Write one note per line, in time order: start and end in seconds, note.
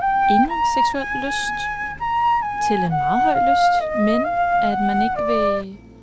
0.00 0.46 G5
0.49 0.93 A#5
0.93 1.96 G#5
1.99 2.41 A#5
2.41 2.87 G#5
2.89 3.34 F#5
3.34 3.80 F5
3.80 4.24 D#5
4.24 4.69 F5
4.69 5.15 F#5
5.15 5.61 D5